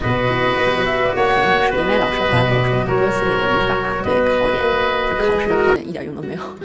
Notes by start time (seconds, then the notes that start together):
0.00 B2 F#4 B4 D#5
0.56 B3
0.85 E5
1.14 A#3 C#5 F#5
1.70 B3 B4 D#5
2.31 B2
2.87 F#3 A#4 C#5
4.03 B3 B4 D#5
4.60 A#3
5.17 G#3 G#4
5.49 F#4 A#4